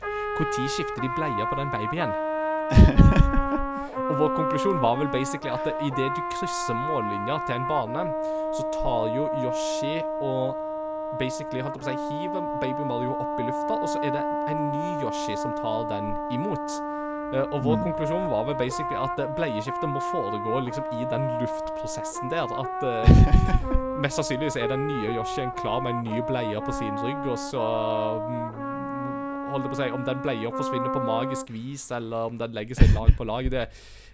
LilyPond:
\new Staff \with { instrumentName = "trombone" } { \time 4/4 \tempo 4 = 61 gis'4 f'4 dis'4 cis'4 | c'4 cis'8 dis'8 f'2 | dis'1 | d'1~ |
d'2 dis'4 f'8 dis'8 | f'4 dis'4. f'8 fis'4 | c'8 dis'8 gis'8 fis'8 f'8 dis'8 cis'4 | dis'4 cis'2 c'4 | }